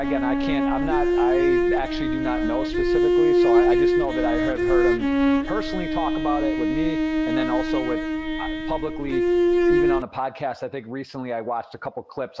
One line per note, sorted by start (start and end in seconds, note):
0.00 0.90 C#4
0.90 1.81 F4
1.83 2.73 D#4
2.73 4.08 F4
4.08 4.53 D#4
4.57 5.00 F4
5.00 5.43 C#4
5.43 9.07 D#4
9.10 10.01 F4